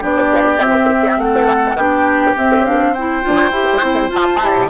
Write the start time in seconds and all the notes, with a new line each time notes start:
0.00 B3 D4 G4 D5
0.59 C4 E5
1.17 A3 F#5
1.24 A4
1.76 B3 D4 G4 G5
2.37 C4 E5
2.64 D4 F5
2.92 E4 C5 G5
3.21 D4 F4
3.50 E4 G4
3.81 C4 E4
4.09 F4 A5
4.41 E4 G4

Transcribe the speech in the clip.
especialista en nutrición que va a estar este, más, más empapada en Ah,